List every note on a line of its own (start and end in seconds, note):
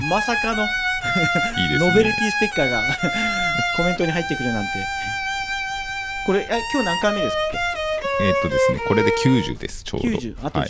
0.00 0.50 G#5
0.51 1.01 F#5
1.01 1.51 F5
1.53 2.03 F#5
2.03 2.51 G#5
2.51 2.98 F#5
2.98 3.98 F5
3.99 6.49 G5
6.52 7.02 A#5
7.02 7.52 D#5
7.52 7.75 F5
7.75 8.00 D#5
8.01 8.49 C#5
8.49 8.74 C5
8.77 9.52 A#4